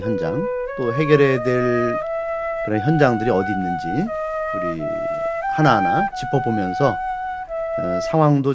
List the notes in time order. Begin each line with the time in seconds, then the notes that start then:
0.00 B4
0.66 C#5
1.34 D#5
2.01 E5
2.70 F#5
4.06 D#5
4.78 E5
5.41 G5
6.10 F#5
7.47 E5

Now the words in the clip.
현장 또 해결해야 될 그런 현장들이 어디 있는지 우리 하나하나 짚어보면서 어, 상황도